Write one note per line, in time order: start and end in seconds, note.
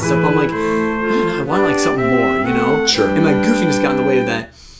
0.00 0.50 E3
0.00 0.99 E4
0.00 0.49 G#4
0.00 0.50 B4
0.50 1.46 A3
0.50 1.47 A4
0.50 1.48 C5
1.00 1.48 F4
1.46 1.94 B3
1.46 1.95 D4
1.46 2.45 G4
1.46 1.97 D5
1.95 2.44 C4
1.95 2.93 C4
1.95 2.45 E5
2.45 2.95 A3
2.45 2.92 A4
2.45 2.93 F#5
2.92 4.40 G3
2.92 4.40 D4
2.92 4.38 B4
2.92 4.40 G5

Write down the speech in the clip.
stuff. I'm like, I don't know, I want like something more, you know? Sure. And my goofiness got in the way of that,